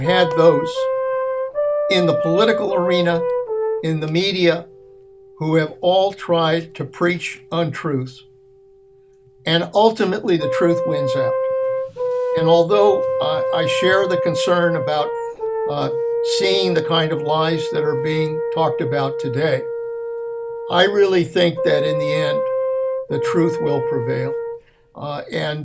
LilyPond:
\new Staff \with { instrumentName = "horn" } { \time 4/4 \tempo 4 = 78 b'4 c''4 d''4. c''8 | b'8 a'8 g'2.~ | g'1~ | g'4. c''2 b'8~ |
b'8 c''2. ais'8 | a'8 ais'2.~ ais'8~ | ais'1 | c''2 ais'2 | }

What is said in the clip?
had those in the political arena, in the media, who have all tried to preach untruths. And ultimately, the truth wins out. And although uh, I share the concern about uh, seeing the kind of lies that are being talked about today, I really think that in the end, the truth will prevail. Uh, and